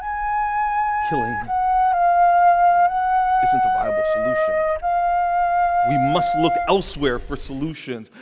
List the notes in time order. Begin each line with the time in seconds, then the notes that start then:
0.00 G#5
1.45 F#5
1.93 F5
2.87 F#5
3.82 D#5
4.81 F5